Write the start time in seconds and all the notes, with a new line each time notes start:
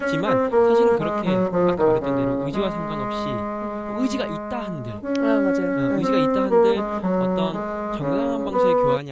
0.00 C#4
0.25 C4
0.50 A#3
0.99 G#3
1.25 F#3
1.51 F3
1.77 D#3
2.00 C#3
2.52 G#3
5.01 C#4
6.01 C4
6.49 A#3
6.75 G#3
7.02 F#3
7.52 G#3
7.99 C#3
8.51 B3